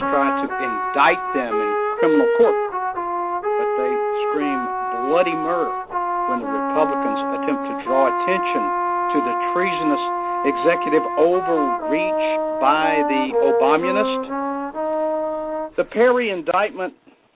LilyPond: \new Staff \with { instrumentName = "trombone" } { \time 4/4 \tempo 4 = 122 cis'4 fis'2 gis'4 | ais'4 gis'8 fis'8 f'4 gis'4~ | gis'4 fis'2. | f'4 cis'2. |
f'1~ | f'2. fis'8 f'8 | dis'2 d'4 ais4 | c'4 cis'4 dis'2 | }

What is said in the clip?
tried to indict them in criminal court. But they scream bloody murder when the Republicans attempt to draw attention to the treasonous executive overreach by the Obamunist. The Perry indictment